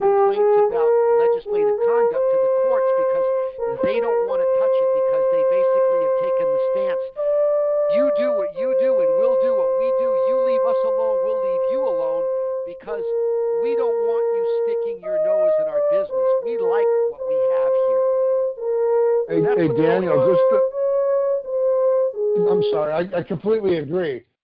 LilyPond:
\new Staff \with { instrumentName = "horn" } { \time 4/4 \tempo 4 = 84 g'8 gis'8 ais'4 gis'8 ais'8 c''4~ | c''4 ais'16 c''16 ais'8 c''2~ | c''2 d''2 | c''1~ |
c''2 ais'2~ | ais'4 dis''4 d''8 c''8 ais'4 | c''2 ais'4 gis'8 ais'8 | c''4 cis''4 c''4 gis'4 | }